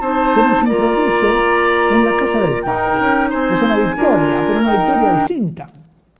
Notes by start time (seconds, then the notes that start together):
0.00 C4 D#4 C5 A5
0.64 A#3 F4 D5 A#5
2.62 D#4 A#4 G5
2.99 C#4
3.29 C4 C5 G#5
3.96 D4 F4 A#4
4.61 D#4 G5
4.97 D4